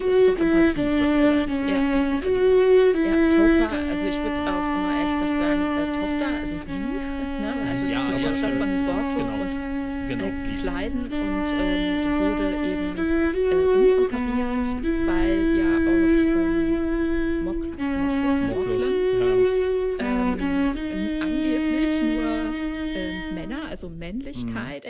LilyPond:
\new Staff \with { instrumentName = "viola" } { \time 4/4 \tempo 4 = 81 fis'8 e'8 d'4 cis'4 fis'4 | e'4 d'2.~ | d'4 cis'2.~ | cis'2. d'4~ |
d'4. e'8 fis'4 b4 | e'1 | cis'4 fis'2 b8 cis'8 | dis'1 | }